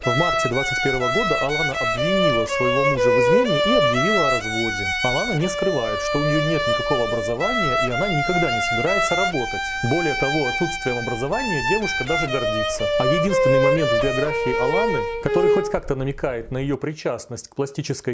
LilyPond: \new Staff \with { instrumentName = "violin" } { \time 4/4 \tempo 4 = 122 e''4 fis''4 e''4 fis''8 e''8 | d''4 cis''4 b'4 d''4 | e''4 fis''2 d''4~ | d''2. e''4 |
f''2 e''8 f''8 g''4~ | g''2. a''4 | g''8 f''8 dis''4 d''4 c''4 | d''8 dis''8 ais'2 gis'4 | }